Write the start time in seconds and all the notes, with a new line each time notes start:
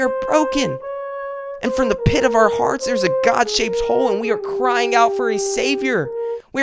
0.00 C5
0.81 C#5
1.62 C5
1.98 A#4
2.79 C5
3.42 G#4
3.60 A#4
4.21 G#4
4.38 G4
6.01 A#4